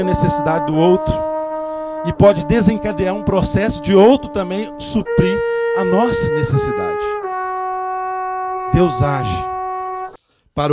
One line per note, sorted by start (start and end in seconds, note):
0.00 0.72 D4
0.73 2.16 D#4
2.16 5.05 D4
5.05 6.50 A#4
6.52 7.22 G#4
7.22 10.11 F#4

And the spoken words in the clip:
a necessidade do outro e pode desencadear um processo de outro também suprir a nossa necessidade. Deus age para